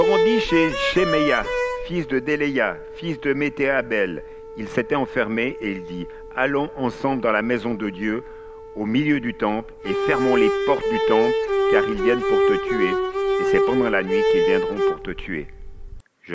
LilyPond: \new Staff \with { instrumentName = "violin" } { \time 4/4 \tempo 4 = 128 a'4 b'8 cis''8 d''4 b'4 | a'1~ | a'1~ | a'1~ |
a'1~ | a'4 g'2 a'4~ | a'8 g'4 fis'8 g'4 fis'4 | g'2 a'4. g'8 | }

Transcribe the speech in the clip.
rendis chez Shemeya, fils de Déléa, fils de Météabel. Il s'était enfermé et il dit Allons ensemble dans la maison de Dieu, au milieu du temple, et fermons les portes du temple, car ils viennent pour te tuer, et c'est pendant la nuit qu'ils viendront pour te tuer. Je